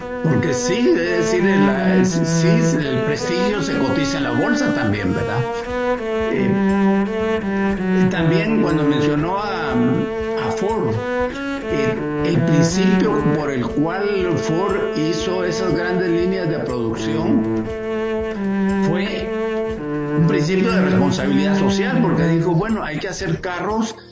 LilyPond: \new Staff \with { instrumentName = "cello" } { \time 4/4 \tempo 4 = 85 b4. a8 g8 fis8 e4 | a8 b8 cis'4 d'4 ais4 | b8 a8 g4 a8 g8 fis8 e8 | d4 a2~ a8 b8 |
cis'8 a8 d8 e8 fis8 d8 a4~ | a1 | a,4 a4 g4 a4 | d4 fis4 g4 e4 | }